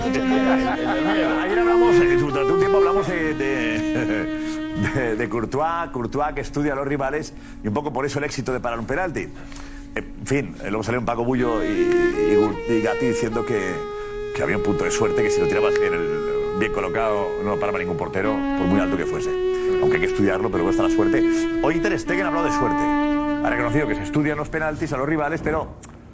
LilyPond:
\new Staff \with { instrumentName = "viola" } { \time 4/4 \tempo 4 = 79 c'4 dis'4 f'4 g'4 | dis'2. cis'4~ | cis'1~ | cis'2. dis'8 f'8 |
gis'8 ais'4 gis'2~ gis'8~ | gis'1 | cis'4 fis'2 e'4~ | e'4 d'2. | }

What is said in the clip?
El, el del miedo. Ayer hablamos, eh, durante un tiempo hablamos de, de, de, de Courtois, Courtois que estudia a los rivales y un poco por eso el éxito de parar un penalti. Eh, En fin, eh, luego salió un Paco Bullo y, y, y Gatti diciendo que, que había un punto de suerte, que si lo tirabas bien, el- bien colocado no lo paraba ningún portero, por muy alto que fuese. Aunque hay que estudiarlo, pero luego está la suerte. Hoy Ter Stegen ha hablado de suerte. Ha reconocido que se estudian los penaltis a los rivales, pero